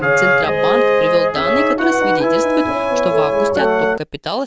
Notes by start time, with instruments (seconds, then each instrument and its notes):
0.00 tuba C#3, trombone G#4, horn C#5, trumpet F5
0.43 tuba G#3, horn C5, trumpet D#5
1.33 tuba C#4, horn C#5, trumpet E5
1.55 tuba D#4
1.77 tuba E4, trombone F#4, horn B4, trumpet F#5
2.00 tuba D#4
2.20 tuba E4, trombone E4, trumpet G#5
2.42 tuba D#4
2.67 tuba C#4, horn C#5
2.90 tuba B3
3.10 tuba A3
3.30 tuba G#3
3.52 tuba F#3, trombone A3, trumpet F#5